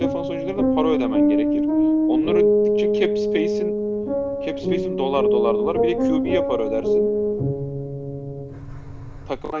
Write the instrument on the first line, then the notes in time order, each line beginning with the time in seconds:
tuba
0.00 C#4
0.58 C4
1.12 D4
1.67 D#4
2.26 G#3
4.06 C#4
4.64 F#3
5.16 G#3
5.75 A#3
5.97 C4
6.28 C#4
6.82 G#3
7.39 C#3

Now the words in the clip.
defans oyuncularına para ödemen gerekir. Onları ödedikçe cap space'in cap space'in dolar dolar dolar bir de QB'ye para ödersin. Takılan